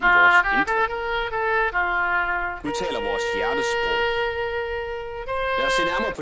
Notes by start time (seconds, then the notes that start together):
0.01 F4
0.43 G4
0.66 A4
0.88 A#4
1.31 A4
1.72 F4
2.65 A#4
5.27 C5